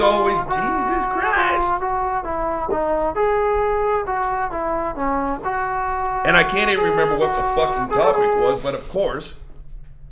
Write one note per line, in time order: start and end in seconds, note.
0.00 0.45 F4
0.48 1.36 F#4
1.36 1.80 F4
1.80 2.24 F#4
2.24 2.69 E4
2.71 3.15 D#4
3.15 4.05 G#4
4.06 4.51 F#4
4.51 4.95 E4
4.95 5.40 C#4
5.44 6.76 F#4
6.76 7.21 G#4
7.21 7.88 F#4
7.90 8.02 G#4
8.02 8.14 A4
8.14 8.59 G#4